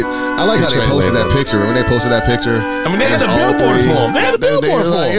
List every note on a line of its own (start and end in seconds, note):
0.00 0.47 B2
0.00 0.74 D4
0.00 0.96 F#4
0.00 0.73 B4
0.47 1.44 B3
0.73 0.96 E4
0.73 0.94 C#5
0.94 1.45 F#4
0.94 1.45 B4
0.94 1.43 D5
1.44 1.92 C#4
1.44 1.94 E4
1.44 2.42 A4
1.44 1.94 E5
1.95 2.91 D4
1.95 2.43 D4
1.95 2.40 F#5
2.40 2.90 B3
2.40 2.90 B4
2.40 3.37 G5
2.90 3.38 C#4
2.90 3.40 E4
2.90 3.86 A4
3.37 3.85 D4
3.37 4.36 D4
3.37 3.86 F#5
3.85 4.09 A#3
3.85 4.13 A#4
3.85 4.35 G5
4.11 4.35 A3
4.11 4.36 C5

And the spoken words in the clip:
it- I like how they posted waived that him. picture. Remember they posted that picture? I mean, they had a billboard three. for him. They had a They- they- billboard for like, him.